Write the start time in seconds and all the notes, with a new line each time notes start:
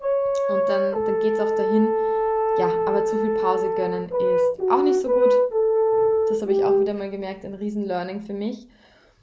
0.00 C#5
0.93 A4
4.10 B4
4.59 F#4
5.05 B4
5.51 A4
6.46 G4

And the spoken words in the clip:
Und dann, dann geht es auch dahin. Ja, aber zu viel Pause gönnen ist auch nicht so gut. Das habe ich auch wieder mal gemerkt, ein Riesen-Learning für mich.